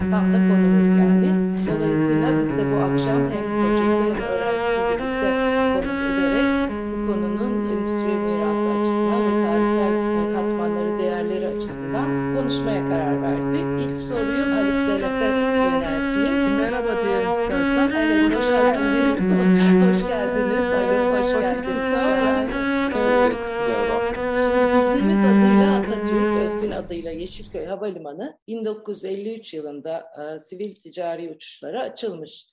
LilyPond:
\new Staff \with { instrumentName = "cello" } { \time 4/4 \tempo 4 = 72 fis2 dis4 cis4 | gis4 ais4 c'4 cis'4 | gis1~ | gis2 cis2~ |
cis4 cis'4 c'4 cis'4 | ais4 cis'8 dis'8 b8 cis'8 fis4 | b2 c'4 cis'8 b8 | ais4 b4 g4 gis4 | }